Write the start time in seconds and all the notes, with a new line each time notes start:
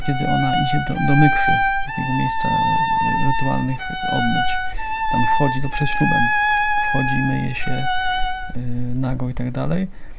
0.00 F#5
0.95 G5
1.87 A5
3.77 F#5
4.77 A5
5.71 G#5
7.59 F#5